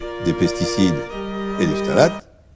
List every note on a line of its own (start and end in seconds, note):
0.00 1.11 A#3
0.00 1.09 F4
0.00 2.20 A#4
0.00 1.09 D5
1.09 2.20 G3
1.09 2.20 G4
1.09 2.20 D#5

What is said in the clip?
des pesticides et des phtalates,